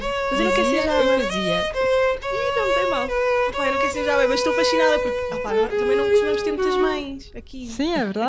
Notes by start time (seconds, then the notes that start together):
0.00 C#5
0.89 C5
1.20 C#5
1.29 D#5
1.73 C5
2.21 C#5
3.08 B4
3.53 C#5
3.94 B4
5.47 A4
5.70 G#4
6.56 F#4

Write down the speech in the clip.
Mas eu não quero ser já Eu mãe. fazia. E não me dei mal. Ah pá, eu não quero ser já bem, mas estou fascinada porque ah pá, não- também não costumamos ter muitas mães aqui. Sim, é verdade.